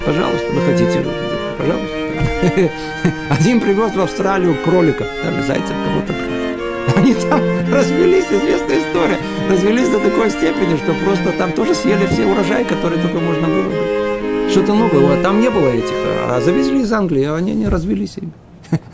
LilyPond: <<
  \new Staff \with { instrumentName = "violin" } { \time 4/4 \tempo 4 = 114 d''4 c''4 d''4 dis''4 | f''4 g''2.~ | g''8 fis''4 f''4 dis''4 f''8 | dis''8 cis''4 c''4 f''4.~ |
f''8 g''8 f''8 dis''4 f''4.~ | f''8 g''4. f''2 | dis''4 cis''4 c''4 gis'4 | c''4 cis''4 dis''4 cis''4 | }
  \new Staff \with { instrumentName = "violin" } { \time 4/4 ais'4. a'8 ais'2~ | ais'2.~ ais'8 gis'8~ | gis'2~ gis'8 ais'4 f'8~ | f'2~ f'8 a'4 ais'8~ |
ais'2~ ais'8 c''4 ais'8~ | ais'2 c''4 ais'4~ | ais'4 gis'8 g'8 gis'4 dis'4 | gis'4 ais'4 c''4 gis'4 | }
  \new Staff \with { instrumentName = "viola" } { \time 4/4 f'2. dis'4~ | dis'8 d'8 dis'2.~ | dis'4. cis'2 c'8~ | c'8 ais4 a4 c'4 d'8~ |
d'8 dis'8 d'8 dis'4. f'8 d'8~ | d'8 dis'2 cis'16 c'16 cis'4 | dis'2. c'4 | f'4. fis'4. f'4 | }
  \new Staff \with { instrumentName = "cello" } { \time 4/4 ais4 f4 ais8 gis8 g8 dis8 | ais4 dis2~ dis8 c'8~ | c'4. cis'4 g4 a8~ | a8 ais4 f2 ais8~ |
ais8 dis4 g4 gis4 ais8 | gis8 g8 f8 dis8 gis8 f8 ais8 gis8 | g8 f8 dis4 gis4. g8 | f4 ais4 gis4 cis4 | }
>>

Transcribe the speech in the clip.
Пожалуйста, вы хотите, пожалуйста. Один привез в Австралию кроликов, дали зайцев кого-то привез. Они там развелись, известная история. Развелись до такой степени, что просто там тоже съели все урожаи, которые только можно было быть что-то новое. Там не было этих, а завезли из Англии, а они не развелись.